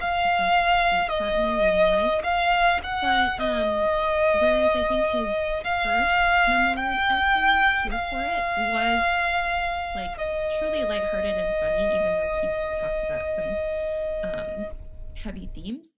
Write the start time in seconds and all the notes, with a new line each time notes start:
0.00 F5
1.09 D#5
2.23 F5
2.83 F#5
3.39 D#5
5.63 F5
6.76 G5
7.90 F5
10.17 D#5